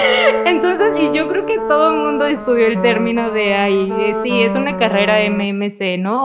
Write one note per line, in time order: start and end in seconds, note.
0.00 0.76 A3
0.76 1.54 D3
1.54 2.32 A3
2.34 2.73 G#3
2.73 3.12 F#3
3.14 3.87 G#3
3.87 4.26 A3
4.28 4.66 G3
4.68 5.45 F#3